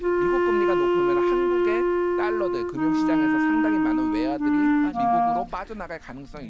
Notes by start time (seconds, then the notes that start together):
0.00 F4
2.73 D#4
4.36 D4
4.91 A#3